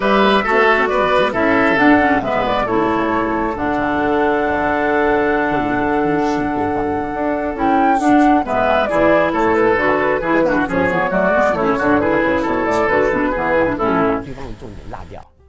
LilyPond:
<<
  \new Staff \with { instrumentName = "flute" } { \time 4/4 \tempo 4 = 135 e''2 d''4 e''4 | fis''4 e''8 d''8 cis''2 | fis''1~ | fis''1~ |
fis''4 g''4 fis''4 e''4 | d''4 cis''8 b'2~ b'8 | cis''4 d''4 cis''4 b'4 | cis''8 d''8 b'2 a'4 | }
  \new Staff \with { instrumentName = "oboe" } { \time 4/4 b'4 a'4 b'4 a'4~ | a'4 b'4 a'2~ | a'1~ | a'1~ |
a'2. b'4 | gis'4 a'2 gis'8 fis'8 | gis'4 fis'4 e'8 fis'8 gis'4 | a'2 gis'4 e'4 | }
  \new Staff \with { instrumentName = "clarinet" } { \time 4/4 g'4 fis'2 e'4 | d'8 cis'8 b4 e'2 | d'1~ | d'1~ |
d'4 e'4 d'4 b4 | e'2 fis'4 e'8 d'8 | cis'8 b8 a8 b8 cis'8 d'8 e'4~ | e'4 fis'8 d'8 b8 e'16 d'16 cis'4 | }
  \new Staff \with { instrumentName = "bassoon" } { \time 4/4 g4 a4 b4 cis'4 | d'4 gis4 a2 | d1~ | d1 |
d'4 cis'4 d'4 gis4 | e4 a4 d4 e4 | f4 fis8 gis8 a8 d4 cis8 | b,8 a,8 d8 b,8 e4 a,4 | }
>>